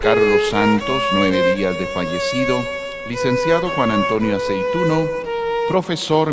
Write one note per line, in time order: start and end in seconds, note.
0.01 0.52 G#4
0.52 0.78 A#4
0.79 1.30 C#5
1.30 1.55 C5
1.55 3.12 C#5
3.12 3.65 B4
3.65 4.17 C#5
4.20 5.23 B4
5.23 5.75 A#4